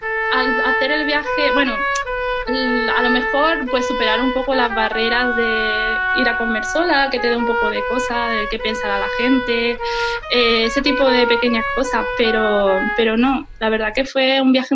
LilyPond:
\new Staff \with { instrumentName = "oboe" } { \time 4/4 \tempo 4 = 147 a'2. b'4 | cis''4 b'4 a'2~ | a'4 b'2 a'8 g'8 | fis'1~ |
fis'4. gis'8 ais'4 b'4 | cis''4 b'2. | ais'4 dis''4 cis''8 b'8 ais'4 | cis''4 b'4 fis'4 gis'4 | }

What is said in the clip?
al hacer el viaje, bueno, a lo mejor pues superar un poco las barreras de ir a comer sola, que te dé un poco de cosas, de qué pensará la gente, eh, ese tipo de pequeñas cosas, pero, pero no, la verdad que fue un viaje